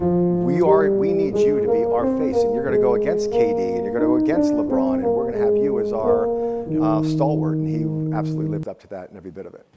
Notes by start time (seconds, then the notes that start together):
0.00 F3
0.64 G3
1.32 G#3
1.67 A#3
2.01 C4
2.32 A#3
2.67 G#3
3.32 A#3
3.98 D#4
4.34 D4
4.69 C4
5.02 A#3
5.33 G#3
6.02 A#3
6.66 D#3